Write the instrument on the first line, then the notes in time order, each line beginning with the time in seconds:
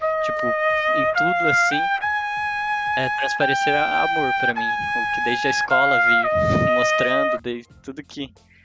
trumpet
0.00 D#5
1.15 F5
1.71 G5
2.01 G#5
3.39 G5
4.55 G#5
5.69 F5
6.23 D#5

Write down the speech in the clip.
Tipo, em tudo assim, é transparecer amor pra mim, o que desde a escola vi mostrando, desde tudo que